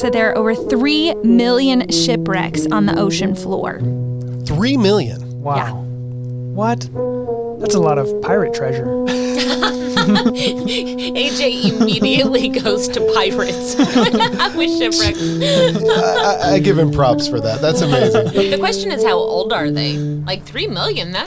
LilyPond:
\new Staff \with { instrumentName = "tuba" } { \time 4/4 \tempo 4 = 95 b4 gis4 fis4 e4 | dis8 e8 fis4 b,2~ | b,2. b8 ais8 | gis4 ais4 b2~ |
b2. c'4 | b8 a8 b2 e'4 | e4 a4 d4 d'8 cis'8 | b8 a8 g4 a4 d4 | }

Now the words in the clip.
that there are over 3 million shipwrecks on the ocean floor. Three million. Wow. Yeah. What? That's a lot of pirate treasure. AJ immediately goes to pirates with shipwrecks. I, I give him props for that. That's amazing. The question is, how old are they? Like three million? That's,